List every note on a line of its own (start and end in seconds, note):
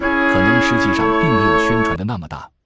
0.00 0.96 C#4
0.00 1.96 E4
0.00 1.00 G#4
0.00 1.96 C#5
0.96 1.94 A3
0.96 1.96 C#5